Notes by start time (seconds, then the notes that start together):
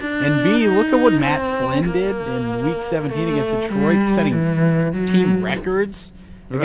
0.00 D4
0.60 D#4
1.21 C4
1.86 A#3
3.09 A3
3.69 G3
4.31 E3
4.92 F#3